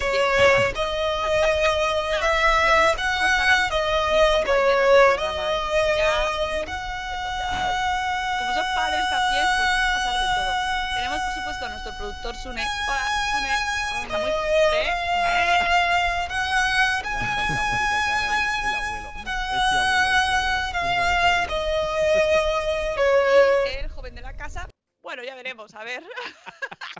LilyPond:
\new Staff \with { instrumentName = "violin" } { \time 4/4 \tempo 4 = 81 cis''4 dis''2 e''4 | fis''4 dis''4 cis''4 dis''4~ | dis''4 fis''2.~ | fis''1~ |
fis''4 gis''2 dis''4 | f''2 fis''4 gis''4~ | gis''2 fis''2 | f''4 dis''2 cis''4 | }